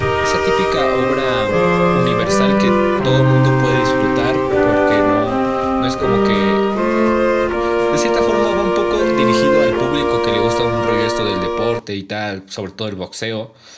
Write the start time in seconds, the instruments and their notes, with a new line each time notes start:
0.00 double bass D#4, clarinet G4, violin A#4, flute D#5
0.73 double bass C4, violin C5
1.48 double bass F3, clarinet G#4, flute D5
2.25 double bass G3, clarinet G4, violin B4
2.62 clarinet F4
2.99 double bass C3, clarinet D#4, violin G4, flute C5
3.75 double bass C4
4.50 double bass B3, clarinet D4, flute D5
5.25 clarinet C4, double bass C4, flute D#5
5.97 clarinet G4, violin A#4
6.03 double bass G3
6.74 double bass A3, clarinet F4, violin C5
7.49 double bass A#3, violin A#4, flute D5
8.97 double bass A3, flute C5, violin C5
9.74 double bass A#3, violin A#4, flute D5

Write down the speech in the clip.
esa típica obra universal que todo mundo puede disfrutar porque no, no es como que de cierta forma va un poco dirigido al público que le gusta un rollo esto del deporte y tal, sobre todo el boxeo,